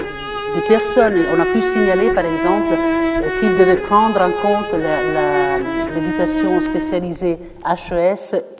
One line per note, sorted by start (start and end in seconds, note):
0.00 1.07 G#4
1.08 2.15 F#4
2.16 3.22 E4
3.22 3.75 F#4
3.77 4.80 G#4
4.80 5.60 F#4
5.61 5.88 E4
5.89 6.96 D#4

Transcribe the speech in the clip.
des personnes. On a pu signaler, par exemple, euh, qu'il devait prendre en compte l'éducation spécialisée HES